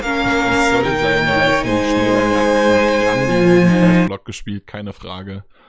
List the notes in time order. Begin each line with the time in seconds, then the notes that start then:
0.00 A#3 C#4 A#4 F5
0.84 D#3 D#4 G5
1.25 C#5
1.64 G#3 C5 G#5
3.27 F3 F4
3.67 D#4